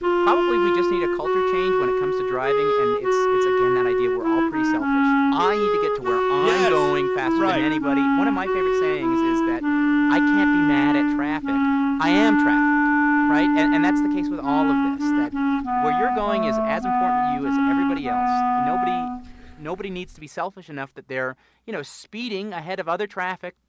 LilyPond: \new Staff \with { instrumentName = "clarinet" } { \time 4/4 \tempo 4 = 100 f'2 fis'2 | gis'4 fis'2 e'8 dis'8 | cis'4 gis'4 fis'2 | e'8 dis'8 cis'4 fis'4 e'4 |
d'2. cis'4 | d'1 | cis'4 d'8 cis'8 b4 a4 | b4 cis'4 b2 | }